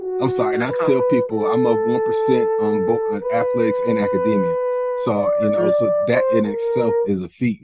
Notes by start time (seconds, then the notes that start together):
0.00 F#4
0.66 B4
1.29 A4
3.21 B4
5.16 D5
6.11 C5
6.45 A#4